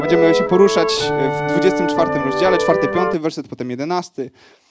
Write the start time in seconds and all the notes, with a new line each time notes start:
0.00 B3 B4 E5
0.06 G#3
0.45 A3 E4 A4 C#5
0.99 D3 D4 F#5
1.46 D4
1.95 C4 D5
2.19 B3 G4
2.44 A3 B4
2.67 G3 G4
2.93 F4 A4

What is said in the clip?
Będziemy się poruszać w 24 rozdziale, 4-5 werset, potem 11,